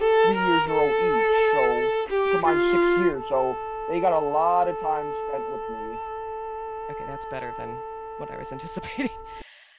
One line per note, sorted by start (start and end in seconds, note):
0.00 0.33 A4
0.33 0.67 A#4
0.67 2.07 A4
2.09 2.44 G4
2.44 3.13 F4
3.13 9.41 A4